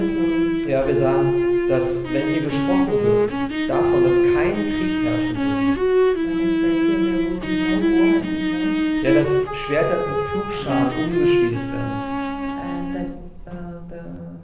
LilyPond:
\new Staff \with { instrumentName = "viola" } { \time 4/4 \tempo 4 = 146 e'2 f'2~ | f'4 dis'4 cis'4 gis4 | cis'8 dis'8 f'2 dis'4~ | dis'4 cis'4 fis'4 e'4~ |
e'2 dis'4 e'4 | dis'2 e'8 fis'8 gis'4~ | gis'2 cis'8 dis'8 f'4 | cis'1 | }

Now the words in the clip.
Ja, wir sagen, dass wenn hier gesprochen wird, davon, dass kein Krieg herrschen wird, here there will be no war anymore, ja, dass Schwerter zu Flugscharen umgeschmiedet werden, and that uh, the